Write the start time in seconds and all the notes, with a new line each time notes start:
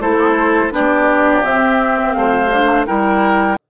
0.00 A3 E4 A4 C5
0.71 B3 D4 G4 D5
1.42 C4 E5
2.13 A3 C5 F5
2.53 D4
2.86 G3 E4 A#4 G5